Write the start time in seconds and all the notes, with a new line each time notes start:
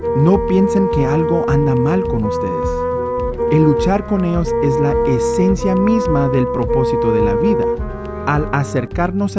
0.00 A#3
2.20 B3
3.36 A#3
3.90 G#3
4.43 A#3
5.58 B3
6.67 A#3
7.77 G#3